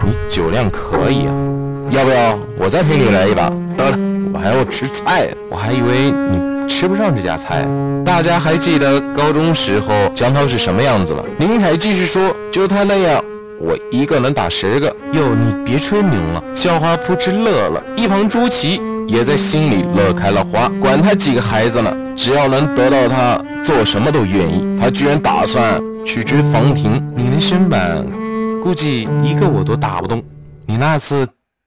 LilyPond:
\new Staff \with { instrumentName = "double bass" } { \time 4/4 \tempo 4 = 64 gis4 cis4 gis4 g8 f8 | g4 gis4 cis'2 | cis4 cis'4 c'4 ais4 | gis1 |
cis'4 d'8 c'8 b4 c'8 b8 | a8 g8 f4 g4 c'4 | cis'4 d'4 g4 a4 | d4 g4 a4 d4 | }